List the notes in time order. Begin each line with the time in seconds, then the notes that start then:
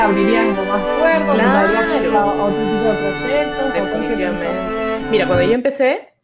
0.00 C4 E4 G4 C5
0.53 B3 D4 D5
0.85 A4
1.08 G3 B4 E5
1.67 A3 C#4 A4
2.22 D3 D4 F#5
3.37 D4
4.43 A3 C4 E5
4.99 D3 F#5